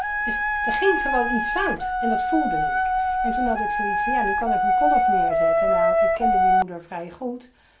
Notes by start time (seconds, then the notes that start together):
0.00 G#5
1.78 F#5
3.54 G#5
4.44 F#5
5.29 E5
6.19 F#5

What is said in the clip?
Dus er ging gewoon iets fout. En dat voelde ik. En toen had ik zoiets van, ja, nu kan ik een kolf neerzetten. Nou, ik kende die moeder vrij goed.